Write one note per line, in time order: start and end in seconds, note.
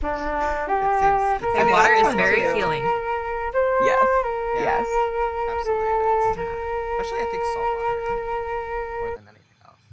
0.02 0.67 D4
0.67 1.38 G4
1.41 1.75 A#4
1.75 2.10 A4
2.11 3.52 A#4
3.53 4.23 C5
4.23 5.64 A#4
5.64 6.35 A4
6.36 9.17 A#4